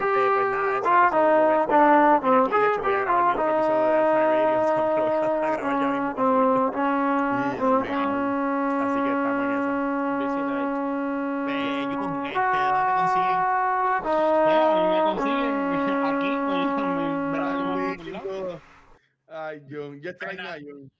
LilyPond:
\new Staff \with { instrumentName = "trombone" } { \time 4/4 \tempo 4 = 107 g'4. f'8 dis'4 d'4 | c'8 gis'8 g'8 f'8 dis'2~ | dis'2 cis'4 c'4 | cis'4. c'8 cis'2~ |
cis'1~ | cis'2 fis'2~ | fis'4 dis'2 cis'4~ | cis'1 | }